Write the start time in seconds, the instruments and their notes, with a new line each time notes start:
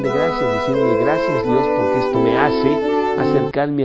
0.00 tuba G#3, saxophone B3, horn B4, violin E5
0.72 tuba A3, saxophone E4, violin C5
1.10 horn A4
1.43 tuba B3, saxophone D4, violin B4
1.78 horn G4
2.09 tuba C4, saxophone E4, violin A4
2.49 horn F#4
2.65 horn E4
2.81 tuba D4, saxophone D4, horn F#4
3.15 tuba D3, saxophone C4